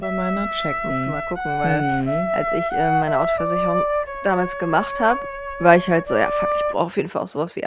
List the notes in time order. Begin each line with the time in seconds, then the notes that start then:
0.01 E5
1.35 F#5
2.04 E5
2.70 F#5
3.05 E5
3.37 D5
4.05 C#5
6.06 D5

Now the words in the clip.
bei meiner Musst du checken. mal gucken, weil Mhm. als ich, äh, meine Autoversicherung damals gemacht habe, war ich halt so: „Ja, fuck, ich brauche auf jeden Fall auch so was wie